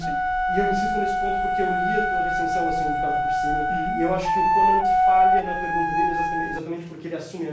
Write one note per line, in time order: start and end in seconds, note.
0.00 4.20 F#5
4.22 4.80 A5
4.80 5.40 F#5
5.41 6.59 G#5